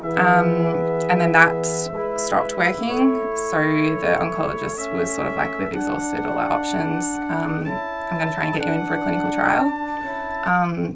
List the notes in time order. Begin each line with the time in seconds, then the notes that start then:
0.00 E3 B3 G#4 E5
1.90 G#3 E4 B4
2.86 A3 A4 C#5
4.77 C#4 E5
5.73 D4 F#5
7.63 C#4 E4 A5
8.59 D4 F#5
9.55 A5
10.01 C#4 E4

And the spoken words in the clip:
Um, and then that stopped working. So the oncologist was sort of like, we've exhausted all our options. Um, I'm going to try and get you in for a clinical trial. Um,